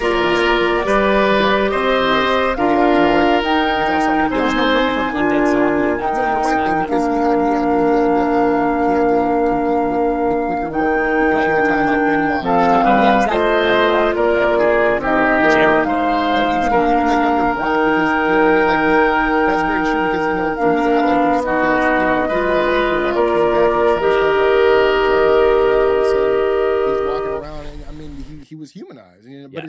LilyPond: <<
  \new Staff \with { instrumentName = "flute" } { \time 4/4 \tempo 4 = 70 d''2 dis''4 f''4 | g''4 gis''2 g''4 | f''1~ | f''8 g''2 f''4 dis''8~ |
dis''8 d''4 dis''4 f''4.~ | f''8 g''2.~ g''8 | f''4 dis''2 d''4 | dis''1 | }
  \new Staff \with { instrumentName = "oboe" } { \time 4/4 ais'4 b'4 c''4 ais'4~ | ais'4 c''4 ais'2~ | ais'1~ | ais'2~ ais'8 a'8 b'8 c''8~ |
c''8 ais'8 gis'8 g'4 c''4 ais'8~ | ais'1~ | ais'4 fis'4 b'4 ais'4~ | ais'1 | }
  \new Staff \with { instrumentName = "clarinet" } { \time 4/4 f'4 g'2 f'4 | dis'2 f'4 dis'4 | d'1~ | d'8 dis'4 d'4 c'4 f'8~ |
f'4. dis'2 d'8~ | d'8 dis'2.~ dis'8 | d'4 dis'4 f'2 | g'1 | }
  \new Staff \with { instrumentName = "bassoon" } { \time 4/4 ais4 g4 c'4 d'4 | dis'4 c'4 d'4 dis'4 | ais1~ | ais8 dis2 f8 g8 a8~ |
a8 ais4 c'8 ais8 gis4 ais8~ | ais8 dis2.~ dis8 | ais8 b4. gis4 ais4 | dis1 | }
>>